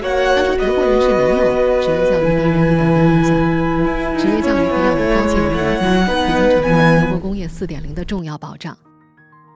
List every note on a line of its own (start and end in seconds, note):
0.00 0.56 A#3
0.00 2.19 F#4
0.00 0.57 C#5
0.00 0.58 F#5
0.58 2.23 B3
0.58 4.41 B4
0.58 2.23 D#5
2.19 3.85 E3
2.19 6.04 E4
2.19 5.53 G#5
3.85 4.12 E4
4.13 4.41 D#4
4.41 4.70 C#4
4.41 6.06 C#5
4.70 4.97 B3
4.97 5.23 A3
5.23 5.51 G#3
5.52 5.79 A3
5.52 6.61 F#5
5.79 6.07 F#3
6.06 6.62 B3
6.06 6.61 D#4
6.06 7.17 B4
6.61 7.19 E3
6.61 7.17 B3
6.61 7.16 G#5